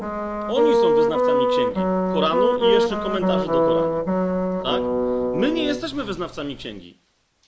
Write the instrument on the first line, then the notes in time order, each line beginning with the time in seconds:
bassoon
0.00 G#3
0.54 A#3
1.11 B3
1.74 F#3
2.29 B3
2.59 A#3
2.89 G#3
3.20 F#3
3.45 E3
4.05 F#3
4.65 B2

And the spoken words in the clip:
Oni są wyznawcami księgi, Koranu i jeszcze komentarzy do Koranu. Tak? My nie jesteśmy wyznawcami księgi.